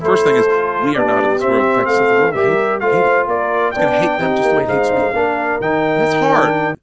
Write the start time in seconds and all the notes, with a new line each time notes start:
0.00 A3 E4 A4 C5
0.49 F4
0.93 B3 D4 G4 D5
1.39 C4 E5
1.85 A3 A4 F5
2.31 G3 G4 A#4 E5
2.79 A3 F4 C5 F5
3.27 A#3 A#4 D5
3.71 B3 D4 D5 G5
4.18 C4 D#4 G4
4.41 A#3
4.66 G#3 C5 F5
4.90 D4
5.00 G#3
5.12 A#3 D4 A#4
5.60 D#3 D#4 G5
6.28 D4